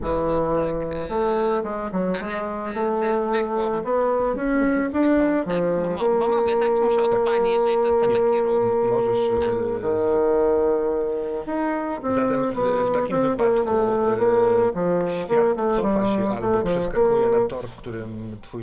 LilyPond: \new Staff \with { instrumentName = "bassoon" } { \time 4/4 \tempo 4 = 110 e2 a4 gis8 fis8 | gis4 a2 b4 | cis'4 d'4 f4 ais4~ | ais1~ |
ais2 dis2~ | dis4 dis'4 c'4 b4 | c'8 ais8 a4 ais4 f4 | ais8 a8 g4 a8 f8 ais4 | }